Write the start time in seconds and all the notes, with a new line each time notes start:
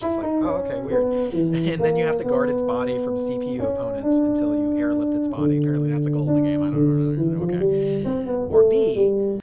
0.01 E4
0.22 D#4
0.44 C#4
0.91 B3
1.32 E3
1.79 A#3
2.23 B3
3.59 C#4
4.02 D4
5.37 D3
6.26 D4
6.72 D3
7.16 E3
7.39 F3
7.59 G3
8.05 C4
8.26 B3
8.51 A3
8.95 G3